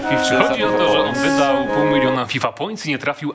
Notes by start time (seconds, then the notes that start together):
0.00 C4 D#4 D#5 F#5
0.30 C#4
0.57 G#3 D#4 C5 G#5
1.09 C#4 C#5
1.65 G#3 D#4 C5